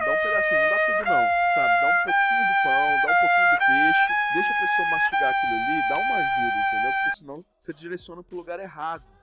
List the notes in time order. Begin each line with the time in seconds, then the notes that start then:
0.00 D#5
1.04 F5
2.07 G5
3.07 F5
3.59 G5
4.07 G#5
5.11 G5